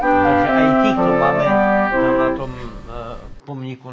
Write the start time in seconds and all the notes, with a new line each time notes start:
0.00 B3 D4 G4 G5
0.23 F5
0.46 C4 E5
0.95 F3 A4 D5
1.20 B3
1.31 A3
1.44 G3 B3 G4
1.90 C3 E4 C5